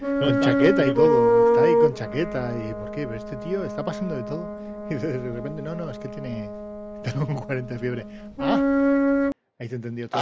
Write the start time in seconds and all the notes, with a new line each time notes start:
0.00 C#4
0.94 A#3
1.89 G#3
8.37 C#4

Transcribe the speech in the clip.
No, con chaqueta y todo. Está ahí con chaqueta y ¿por qué? Pero este tío está pasando de todo. Y de repente, no, no, es que tiene... Está con 40 de fiebre. Ah, ahí te entendió todo.